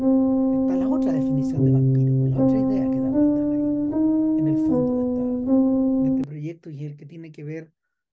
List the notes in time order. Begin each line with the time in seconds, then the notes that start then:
0.00 C4
1.56 C3
2.36 C4
3.12 D4
3.91 D#4
4.69 B3
5.46 C4